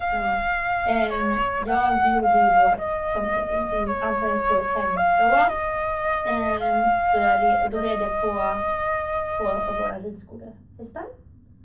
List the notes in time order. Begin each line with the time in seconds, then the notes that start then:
0.00 F5
1.09 C#5
1.66 F#5
2.21 F5
2.77 D#5
3.87 C#5
4.96 F5
5.48 D#5
6.59 F5
7.73 D#5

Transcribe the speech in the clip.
Ja. Jag gjorde ju då, som Elin, Mm. antagningsprovet hemifrån. Då, jag, och då red jag på två av våra ridskolehästar.